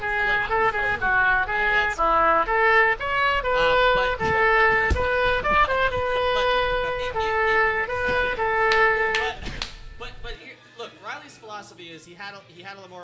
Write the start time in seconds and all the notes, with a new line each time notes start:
0.00 G#4
0.49 A4
0.72 G#4
1.00 F#4
1.46 G#4
1.96 E4
2.46 A4
2.99 C#5
3.43 B4
4.19 A4
4.94 B4
5.43 D5
5.67 C5
5.90 B4
7.14 A4
7.87 B4
8.37 A4